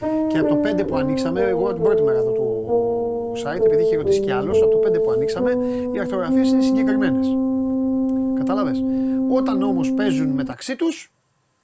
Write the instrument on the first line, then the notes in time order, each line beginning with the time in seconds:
tuba
0.01 D#4
0.42 D4
0.91 C4
1.35 A#3
1.78 A3
2.67 A#3
3.57 A3
4.04 G3
4.49 A3
5.37 B3
6.27 C4